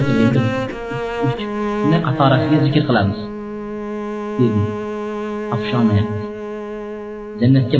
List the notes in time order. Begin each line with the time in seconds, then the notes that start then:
0.00 C#4
0.34 C4
0.71 A#3
1.37 G#3
2.02 D#3
2.71 G#3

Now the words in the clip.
o'tirgan bir ikki uch shunday qatorasiga zikr qilamiz. Dedi. Topisholmayapti. Jannatga